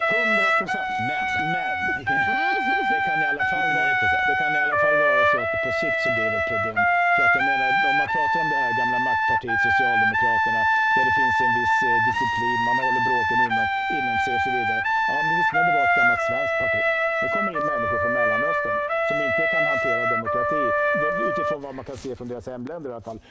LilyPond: \new Staff \with { instrumentName = "trumpet" } { \time 4/4 \tempo 4 = 89 e''4 fis''2 g''4~ | g''4 fis''2 d''4 | e''2 f''4 g''4 | a''2 g''4 a''4~ |
a''2 ais''4 a''4 | g''2 a''4 f''4 | e''2 d''2 | e''2 d''2 | }